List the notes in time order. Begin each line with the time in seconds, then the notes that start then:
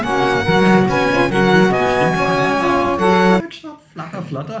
0.00 A#3 C#4 F#4 F#5
0.42 F#3 F#4 A#4
0.88 C#4 B4 G#5
1.09 F4
1.29 F#3 F#4 A#4 F#5
1.69 B3 D#5 G#5
2.14 C#4 C#5
2.56 F4
2.97 F#3 A4 F#5